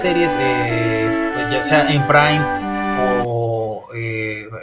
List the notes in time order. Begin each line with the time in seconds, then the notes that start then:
0.00 B3 D4 B4 G5
0.67 C#4 E4 A4 E5
1.29 D4 F#5
1.63 C#4
1.95 B3 D4 G4 G5
2.59 G3 D5 F#5